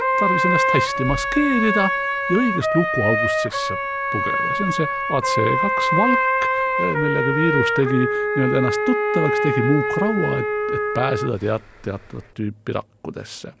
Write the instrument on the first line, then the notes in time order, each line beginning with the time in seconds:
trumpet
0.00 C5
0.86 C#5
2.61 D#5
3.52 C#5
5.22 C5
6.94 A#4
7.84 G#4